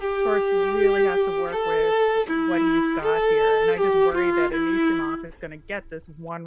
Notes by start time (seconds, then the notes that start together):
0.00 G4
1.52 A4
2.27 E4
3.02 A4
3.77 G4
4.15 F4
4.52 E4